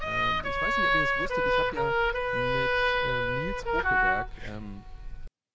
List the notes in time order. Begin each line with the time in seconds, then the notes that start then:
0.00 D#5
0.43 C#5
1.29 B4
1.75 A#4
2.13 B4
3.65 A#4
3.83 F#4